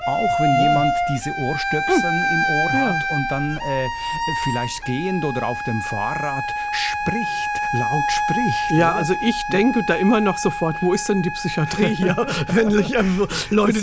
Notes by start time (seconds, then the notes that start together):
0.00 F5
1.20 G5
3.59 A#5
4.82 G#5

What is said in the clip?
auch, wenn jemand diese Ohrstöpsel im Ohr Ja. hat und dann äh, vielleicht gehend oder auf dem Fahrrad spricht, laut spricht. Ja, oder? also ich denke da immer noch sofort, wo ist denn die Psychiatrie hier, wenn sich einfach Leute, Das